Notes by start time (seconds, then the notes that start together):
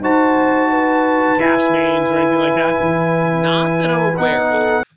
0.00 D#4 F#4 C5 A5
0.70 B4
1.38 E4 G#5
2.80 E3
4.17 B3 D#4 F#5
4.49 A4